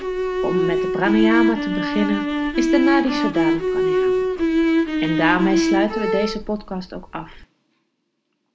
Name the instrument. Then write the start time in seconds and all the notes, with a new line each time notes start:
viola
0.00 F#4
1.04 E4
1.54 D4
2.54 E4
3.07 D4
3.34 E4
3.59 F#4
4.38 E4
4.86 D#4
5.37 E4
5.89 A4